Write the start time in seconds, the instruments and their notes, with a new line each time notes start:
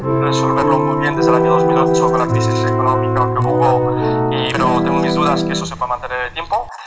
0.00 tuba C3, trombone C4, saxophone E4, flute A4
0.60 tuba D3
1.14 tuba E3, trombone B3, flute G4
2.25 tuba A2, trombone C4, flute F#4
3.37 tuba B2, trombone B3, saxophone D#4
3.96 trombone A3
4.52 tuba E3, trombone G3, saxophone B3, flute E4